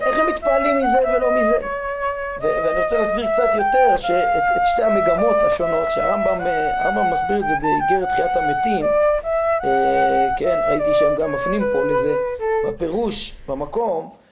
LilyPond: \new Staff \with { instrumentName = "flute" } { \time 4/4 \tempo 4 = 150 dis''4 e''4 fis''8 e''8 dis''4 | cis''2 dis''2 | e''4 g''4 f''2 | e''4 d''4 e''2 |
fis''2~ fis''8 g''8 a''8 g''8 | fis''2 d''4 e''4 | fis''2 e''4 d''4 | cis''4 b'2 a'4 | }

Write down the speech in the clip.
איך הם מתפעלים מזה ולא מזה. ו- ואני רוצה להסביר קצת יותר שאת, את שתי המגמות השונות, שהרמב"ם הרמב"ם מסביר את זה באיגרת תחיית המתים, אה, כן, ראיתי שהם גם מפנים פה לזה בפירוש, במקום,